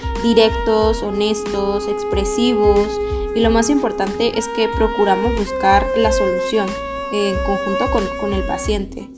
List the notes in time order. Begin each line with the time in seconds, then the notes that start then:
0.00 A#4
1.06 G#4
4.33 A#4
5.45 C5
6.53 C#5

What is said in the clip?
directos, honestos, expresivos, y lo más importante es que procuramos buscar la solución en conjunto con, con, el paciente.